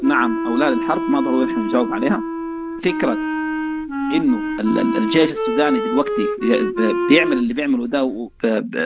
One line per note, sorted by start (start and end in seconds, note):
0.00 2.82 E4
2.84 3.87 D#4
3.87 4.22 C#4
4.24 4.59 D#4
4.61 5.32 E4
5.32 6.01 A4
6.01 6.36 G#4
6.37 6.72 F#4
6.73 7.43 F4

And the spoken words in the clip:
نعم أو لا للحرب ما ضروري إحنا نجاوب عليها. فكرة إنه ال- ال- الجيش السوداني دلوقتي بيعمل اللي بيعمله ده